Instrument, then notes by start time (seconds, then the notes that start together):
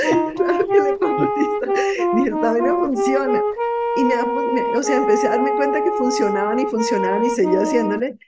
saxophone
0.00 D#4
0.34 F4
0.65 G4
0.98 G#4
1.63 G4
1.94 F4
2.27 D#4
2.56 F4
2.92 G4
3.22 G#4
3.56 A#4
4.80 G#4
6.74 A#4
7.38 D#4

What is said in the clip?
claro que le pongo tiza. Y esta vez no funciona. Y me, o sea, empecé a darme cuenta que funcionaban y funcionaban y seguía haciéndole.